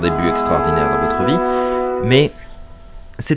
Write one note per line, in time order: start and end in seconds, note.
0.00 0.58 G#3
0.00 2.25 B3
0.00 2.22 E4
0.00 1.12 G#4
0.59 1.15 A3
1.12 2.26 B3
1.12 2.23 F#4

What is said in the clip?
des buts extraordinaires dans votre vie, mais c'est